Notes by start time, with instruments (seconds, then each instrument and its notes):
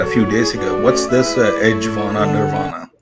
0.00 double bass F#3, viola F#4 A4, flute C#5
0.25 viola E4 G#4
0.54 double bass B3, viola D4 F#4, flute D5
0.81 double bass A3, viola C#4
1.08 double bass G#3, viola E4 B4, flute E5
1.34 flute D5
1.61 double bass A3, viola A4, flute C#5
2.17 double bass D3, viola D4, flute F#5
2.46 viola C#4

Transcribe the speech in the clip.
a few days ago. What's this uh, Edgevana Nirvana?